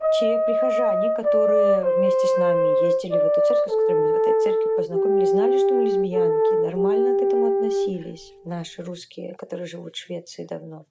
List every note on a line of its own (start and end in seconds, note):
0.00 1.22 D#5
1.23 1.81 D5
1.81 3.04 C5
3.09 3.68 D5
3.68 4.90 A4
4.90 6.11 G4
6.11 6.73 A4
6.74 7.96 G4